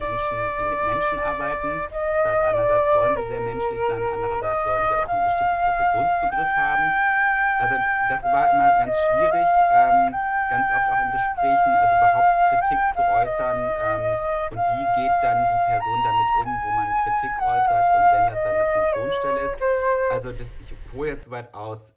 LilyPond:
\new Staff \with { instrumentName = "flute" } { \time 4/4 \tempo 4 = 95 d''2. dis''4 | d''4 ais'2 dis''4 | f''2 g''2~ | g''4 f''4 dis''8. f''4~ f''16 |
g''2 f''2 | g''8 f''8 dis''2 f''4~ | f''4 ais''4 gis''4. fis''8 | f''4 dis''4 cis''4 c''4 | }